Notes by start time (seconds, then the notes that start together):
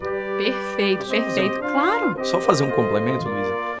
0.00 G3 G4 B4 D5
1.06 C4 C5 D#5
1.60 D4 F4 F5
1.91 B4
2.14 C4 G4 C5 D#5
2.43 A#3
2.68 A3 F4
3.25 A#3 A#4 D5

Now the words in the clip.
Perfeito, perfeito. Um, claro. Só fazer um complemento, Luísa.